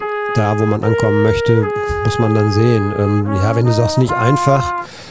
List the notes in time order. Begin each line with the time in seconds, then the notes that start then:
0.00 G#4
0.82 A#4
1.62 G#4
3.25 C#4
3.64 D#4
4.08 F4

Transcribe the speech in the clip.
da wo man ankommen möchte, muss man dann sehen. Ähm, ja, wenn du sagst, nicht einfach,